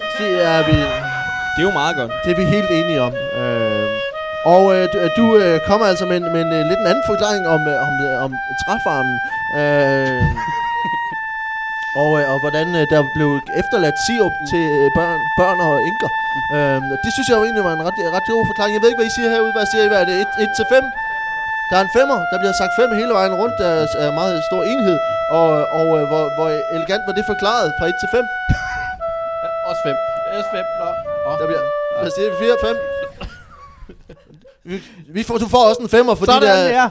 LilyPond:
\new Staff \with { instrumentName = "clarinet" } { \time 4/4 \tempo 4 = 58 dis''4 fis''4 dis''4 cis''4 | dis''2 e''4 fis''4 | g''4 a''4 ais''8. a''4~ a''16~ | a''4 g''4 a''2~ |
a''16 g''4 a''4 g''4.~ g''16~ | g''16 a''4 f''4 e''4.~ e''16~ | e''2 fis''2 | e''2 d''4 cis''4 | }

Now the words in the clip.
det, er vi, Det er jo meget godt. det er vi helt enige om. Øh, og øh, du, du øh, kommer altså med, en, med en, øh, lidt en anden forklaring om, øh, om, øh, om træfarmen. Øh, og, øh, og hvordan øh, der blev efterladt sirup mm. til øh, børn, børn og enker. Mm. Øh, og det synes jeg jo egentlig var en ret, ret god forklaring. Jeg ved ikke, hvad I siger herude. Hvad siger I? Hvad er det? 1 til 5? Der er en femmer. Der bliver sagt fem hele vejen rundt. Der er, er meget stor enhed. Og, og øh, hvor, hvor elegant var det forklaret fra 1 til 5? Ja, også fem. Også fem. Nå. Oh. Der bliver, hvad siger vi? 4 5? Vi, vi får, du får også en femmer, fordi Sådan der, der.